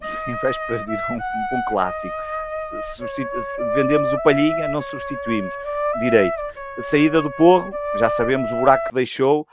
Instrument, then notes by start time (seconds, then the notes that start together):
flute
0.00 D#5
0.87 E5
1.17 F#5
1.77 D#5
2.99 C#5
3.58 D5
4.16 E5
4.78 C#5
5.64 D5
5.92 E5
6.36 D5
6.55 C#5
7.71 D5
8.31 E5